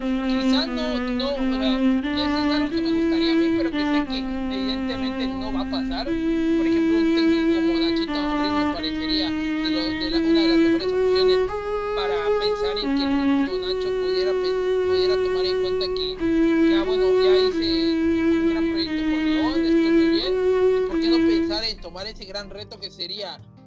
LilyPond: \new Staff \with { instrumentName = "viola" } { \time 4/4 \tempo 4 = 89 c'4 b4 c'4 d'4 | e'4. d'8 c'2~ | c'4 e'2. | d'4 dis'2 e'4 |
fis'4 gis'2 cis'4 | fis'1 | e'4 fis'4 e'2 | dis'4 e'4 fis'4 e'4 | }